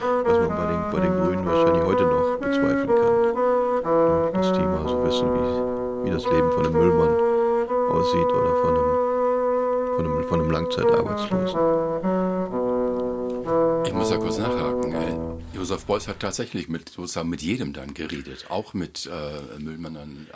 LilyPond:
\new Staff \with { instrumentName = "bassoon" } { \time 4/4 \tempo 4 = 125 b8 ais8 gis4 fis4 e4 | b4 cis'4 ais4 b4 | e4 fis4 b,2~ | b,4 b4 ais2 |
b1~ | b2~ b8 ais8 gis8 fis8 | e4 fis4 b,2 | e4 a,4 b,4 e,4 | }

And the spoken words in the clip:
was man bei den, bei den Grünen wahrscheinlich heute noch bezweifeln kann. Ne? Dass die mal so wissen, wie, wie das Leben von einem Müllmann aussieht oder von einem, von einem, von einem Langzeitarbeitslosen. Ich muss da kurz nachhaken. Josef Beuys hat tatsächlich mit sozusagen mit jedem dann geredet, auch mit äh, Müllmännern.